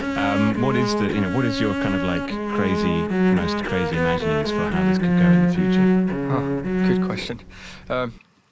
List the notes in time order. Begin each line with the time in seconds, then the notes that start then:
0.00 C#4
0.55 G#3
1.12 C#4
2.29 G#3
3.10 F#3
3.38 G#3
3.66 A#3
3.94 B3
4.20 A3
4.45 G#3
4.72 F#3
5.00 F3
5.55 F#3
6.11 C#3
6.63 F#3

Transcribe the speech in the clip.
Um, what is the you know what is your kind of like crazy most crazy imaginings for how this could go in the future? Huh, good question. Um,